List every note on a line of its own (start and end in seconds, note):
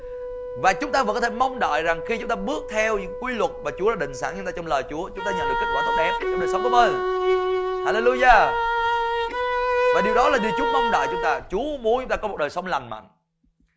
0.00 5.17 B4
5.17 6.21 A#4
6.22 8.27 F#4
8.27 9.30 A#4
9.31 10.34 B4
10.35 11.39 A#4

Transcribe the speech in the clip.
Và chúng ta vẫn có thể mong đợi rằng khi chúng ta bước theo những quy luật mà Chúa đã định sẵn chúng ta trong lời Chúa, chúng ta nhận được kết quả tốt đẹp trong đời sống của mình. Hallelujah. Và điều đó là điều Chúa mong đợi chúng ta. Chúa muốn chúng ta có một đời sống lành mạnh